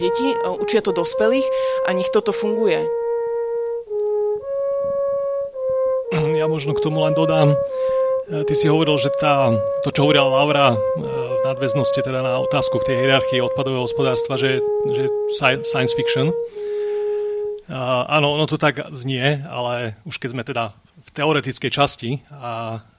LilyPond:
\new Staff \with { instrumentName = "horn" } { \time 4/4 \tempo 4 = 109 ais'4 gis'8 ais'8 c''2 | ais'2. gis'4 | cis''2 c''4 ais'4 | gis'8 cis''4. c''4 gis'4 |
cis''2 c''4 cis''8 c''8 | ais'8 c''8 cis''4 c''2~ | c''4 ais'4 gis'2 | ais'2 gis'2 | }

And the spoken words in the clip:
deti, uh, učia to dospelých a nech toto funguje. Ja možno k tomu len dodám, e, Ty si hovoril, že tá, to, čo hovorila Laura v nadväznosti teda na otázku k tej hierarchii odpadového hospodárstva, že, že science fiction. Uh, áno, ono to tak znie, ale už keď sme teda v teoretickej časti, a